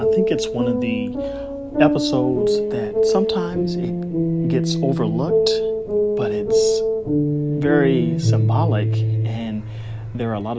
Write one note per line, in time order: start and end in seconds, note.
0.00 0.57 A3
0.57 1.14 B3
1.14 1.73 C#4
1.74 2.33 D4
2.35 2.93 G#3
2.93 3.52 A3
3.54 4.10 F3
4.10 5.27 E3
5.27 5.86 A3
5.87 6.46 G#3
6.46 7.05 A3
7.06 7.65 D3
7.65 8.23 E3
8.23 9.40 A2